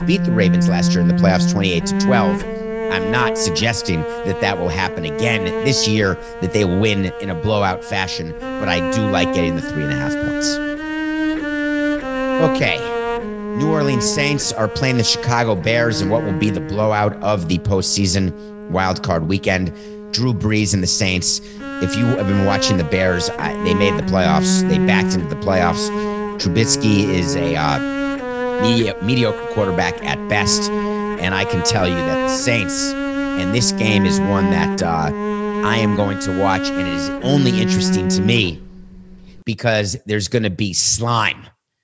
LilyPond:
\new Staff \with { instrumentName = "cello" } { \time 4/4 \tempo 4 = 50 f4. g8 a4 ais4 | a4 ais2 c'4 | d'4 dis'8 d'8 c'8 ais8 gis4 | ais4 dis4 gis2~ |
gis2 cis'8 c'8 ais8 gis8 | fis4 gis4 cis4 cis'8 b8 | ais4 gis4 ais8 c'8 cis'4 | g4 gis4 cis'4 fis4 | }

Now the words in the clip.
beat the Ravens last year in the playoffs 28 to 12. I'm not suggesting that that will happen again this year, that they will win in a blowout fashion, but I do like getting the three and a half points. Okay. New Orleans Saints are playing the Chicago Bears in what will be the blowout of the postseason wildcard weekend. Drew Brees and the Saints. If you have been watching the Bears, I, they made the playoffs. They backed into the playoffs. Trubisky is a uh, medi- mediocre quarterback at best. And I can tell you that the Saints, and this game is one that uh, I am going to watch, and it is only interesting to me because there's going to be slime.